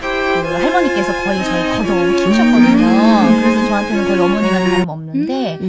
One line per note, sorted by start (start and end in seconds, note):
0.00 0.44 E4
0.00 0.45 G4
0.00 1.39 C5
0.00 0.43 G5
0.43 1.35 F4
0.43 1.38 F4
0.43 2.29 G#5
1.35 1.82 C4
1.35 1.83 D#4
1.35 1.82 D#5
1.82 2.31 C#4
1.82 2.30 F4
1.82 2.52 C#5
2.29 2.54 D#4
2.29 3.90 D#4
2.29 2.76 G5
2.53 2.79 D#3
2.53 2.76 A#4
2.76 3.93 G#3
2.76 3.93 C5
2.76 4.39 G#5
3.90 4.40 C#4
3.90 4.37 F4
3.90 4.84 C#5
4.39 4.84 F#3
4.39 4.62 F#4
4.39 4.84 A#5
4.63 4.84 F4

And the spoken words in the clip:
그 할머니께서 거의 저희 걷어 키우셨거든요. 음. 그래서 저한테는 거의 어머니나 다름 없는데 음.